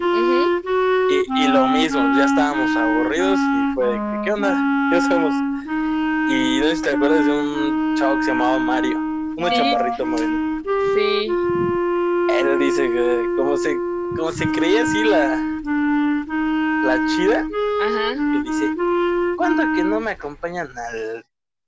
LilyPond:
\new Staff \with { instrumentName = "clarinet" } { \time 4/4 \tempo 4 = 96 f'4 fis'4 c'4 cis'4 | dis'4 cis'4 gis4 cis'4~ | cis'4 dis'2 d'4 | dis'2. ais4 |
dis'4 g'4 f'2~ | f'2. dis'4~ | dis'4 d'4 dis'2 | gis'4 d'8 dis'8 f'4 dis'4 | }